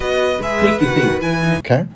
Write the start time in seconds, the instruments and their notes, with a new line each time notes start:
0.00 cello B3, viola F#4, violin B4 D#5
0.40 cello G#3, viola G#4, violin E5
0.79 cello D#3, viola F#4, violin F#5
1.21 cello E3, viola E4, violin G#5
1.42 viola D#4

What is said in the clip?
a tricky thing Okay.